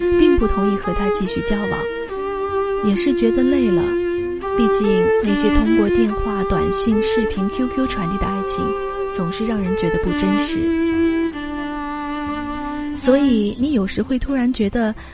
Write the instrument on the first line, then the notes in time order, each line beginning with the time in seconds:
viola
0.00 F4
0.40 G4
0.82 G#4
1.25 A#4
2.08 G4
2.93 F4
4.41 G4
4.83 A4
5.26 D4
5.65 E4
5.86 F4
6.09 G4
6.91 A4
7.36 G4
9.65 A4
10.06 D4
10.48 E4
11.32 D4
13.01 C#4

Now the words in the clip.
并不同意和他继续交往，也是觉得累了。毕竟那些通过电话、短信、视频、QQ 传递的爱情。总是让人觉得不真实。所以你有时会突然觉得，